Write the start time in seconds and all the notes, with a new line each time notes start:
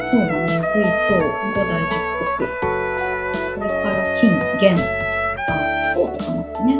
0.00 F#5
0.29 E5
0.62 D#5
1.20 C#5
2.40 B4
3.60 D#5
4.76 E5
5.36 G5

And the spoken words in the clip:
そうだね。隋と五代十国。それから金元あ宋とかもあってね。